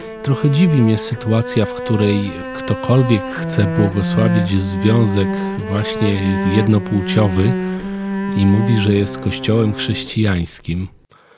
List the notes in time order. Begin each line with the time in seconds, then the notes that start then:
0.00 A3
1.15 B3
2.25 C4
3.36 E3
3.92 F3
4.49 G3
5.59 A3
6.14 G3
6.68 F#3
7.81 G3
8.94 C3